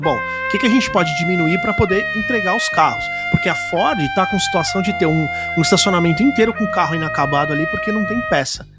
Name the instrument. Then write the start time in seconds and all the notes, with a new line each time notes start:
trumpet
0.02 C5
0.96 F5
1.88 D#5
2.81 F5
3.76 G5
4.67 F5
6.54 D#5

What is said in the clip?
Bom, o que, que a gente pode diminuir para poder entregar os carros? Porque a Ford está com situação de ter um, um estacionamento inteiro com carro inacabado ali porque não tem peça.